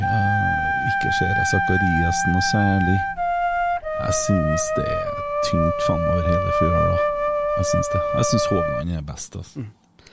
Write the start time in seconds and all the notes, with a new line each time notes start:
0.00 G5
3.16 F5
3.82 D#5
5.04 D5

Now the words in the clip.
Eh, ikke ser jeg Sakariassen noe særlig. Jeg syns det er tynt framover hele fjøla. Jeg syns det. Jeg syns Hovland er best, altså.